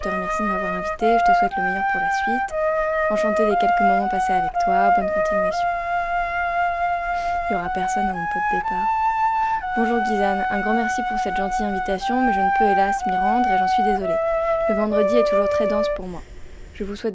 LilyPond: \new Staff \with { instrumentName = "flute" } { \time 4/4 \tempo 4 = 120 dis''2 f''4 g''4~ | g''4 dis''2 f''4 | fis''4 f''4 dis''4 f''4~ | f''2.~ f''16 fis''8.~ |
fis''16 gis''4 a''2 fis''8.~ | fis''1 | g''2 fis''2 | e''4.~ e''16 d''2~ d''16 | }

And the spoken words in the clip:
te remercie de m'avoir invité, je te souhaite le meilleur pour la suite. Enchantée des quelques moments passés avec toi, bonne continuation. Il y aura personne à mon pot de départ. Bonjour Gizane, un grand merci pour cette gentille invitation, mais je ne peux hélas m'y rendre et j'en suis désolée. Le vendredi est toujours très dense pour moi. Je vous souhaite